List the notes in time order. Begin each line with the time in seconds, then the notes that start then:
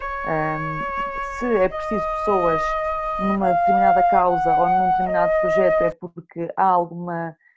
0.00 C#5
1.69 D#5
3.39 F5
4.24 F#5
5.06 D#5